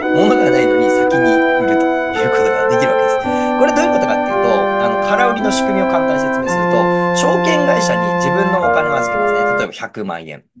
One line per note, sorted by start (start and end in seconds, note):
0.00 2.14 B3
0.00 1.07 D#4
0.00 1.09 F#4
0.00 1.09 F#5
1.08 2.15 E4
1.08 2.16 E4
1.08 1.62 G5
1.62 2.69 F#5
2.14 3.22 A3
2.14 3.21 A4
2.14 3.24 C5
2.71 6.45 G5
3.22 4.30 B3
3.22 4.29 D4
3.22 5.38 D5
4.29 5.37 G3
4.29 5.36 F4
5.37 6.46 C4
5.37 6.44 E4
5.37 8.60 C5
6.45 8.60 F3
6.45 9.65 F4
6.45 8.60 A5
8.60 9.11 A#3
8.60 9.65 D5
8.60 9.65 F5
9.11 9.65 G#3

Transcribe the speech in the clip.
物がないのに先に売るということができるわけです。これどういうことかっていうと、あの、空売りの仕組みを簡単に説明すると、証券会社に自分のお金を預けますね。例えば100万円。